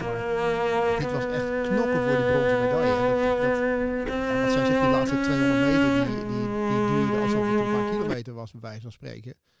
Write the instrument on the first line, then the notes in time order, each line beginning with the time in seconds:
cello
0.00 A#3
1.01 B3
4.08 C4
5.07 C#4
6.06 G#3